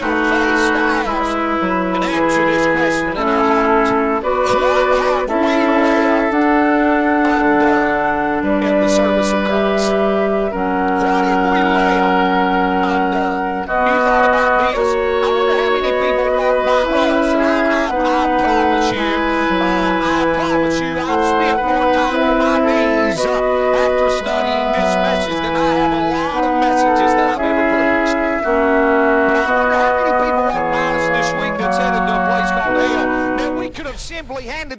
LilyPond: <<
  \new Staff \with { instrumentName = "flute" } { \time 4/4 \tempo 4 = 57 b'2. a'4 | d''4 e''4 fis''2 | d''4 e''4 fis''2~ | fis''4 dis''4 cis''4 dis''4 |
e''4 fis''4 gis''2 | fis''4 e''4 dis''4 e''4 | gis''4 fis''4 e''2 | dis''4 cis''2 b'4 | }
  \new Staff \with { instrumentName = "oboe" } { \time 4/4 fis'4 e'4 gis'4 e'4 | b'4 a'2. | b'2 ais'2~ | ais'4 fis'4 cis''4. b'8~ |
b'8 gis'8 b'2. | c''8 b'4 a'8 b'2~ | b'4. a'8 gis'4 fis'4~ | fis'4 gis'4 fis'2 | }
  \new Staff \with { instrumentName = "clarinet" } { \time 4/4 dis'4 e'2 cis'4 | fis'4 e'4 d'2~ | d'4 g'4 cis'2~ | cis'4 b4 fis'2 |
e'4 dis'4 e'2~ | e'8 dis'8 e'4 fis'4 b4 | e'4 dis'4 e'4 cis'4 | b4. ais16 gis16 ais4 dis'4 | }
  \new Staff \with { instrumentName = "bassoon" } { \time 4/4 a4 gis8 fis8 e4 a4 | b4 cis'4 d'4 d4 | g2 fis2~ | fis4 b4 ais4 b4 |
cis'4 b8 a8 gis8 fis8 e4 | a8 b8 c'4 b4 gis8 fis8 | e4 b4 cis'4 ais4 | b4 e4 fis4 b,4 | }
>>